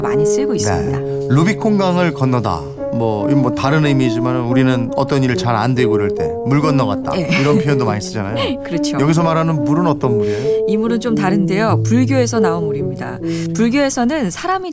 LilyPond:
\new Staff \with { instrumentName = "tuba" } { \time 4/4 \tempo 4 = 141 gis2 cis2~ | cis2~ cis8 cis'4 d'8~ | d'8 cis'8 dis'8 e'4 c'4 cis'8~ | cis'8 fis4 gis4 ais4 c'8~ |
c'8 cis'4 a8 gis8 fis4 cis'8~ | cis'8 d'4 cis'4 d'4 gis8~ | gis8 a4 fis8 d8 e4 a,8~ | a,4 a8 gis8 fis4 e4 | }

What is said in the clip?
많이 쓰고 있습니다. 네. 루비콘강을 건너다. 뭐, 뭐 다른 의미지만 우리는 어떤 일을 잘안 되고 이럴 때물 건너갔다 예. 이런 표현도 많이 쓰잖아요. 그렇죠. 여기서 말하는 물은 어떤 물이에요? 이 물은 좀 다른데요. 불교에서 나온 물입니다. 불교에서는 사람이